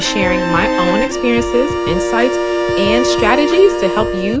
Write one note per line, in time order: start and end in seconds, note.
0.00 1.10 C4
0.00 1.08 D#4
0.00 1.10 C5
0.00 1.09 A5
1.08 4.36 A#3
1.08 4.35 F4
1.08 4.36 D5
1.08 4.36 A#5